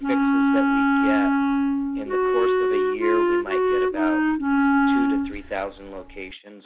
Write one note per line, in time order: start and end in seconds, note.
0.00 2.05 C#4
2.05 2.97 F#4
2.97 3.43 F4
3.46 3.91 F#4
3.91 4.37 D#4
4.37 5.30 C#4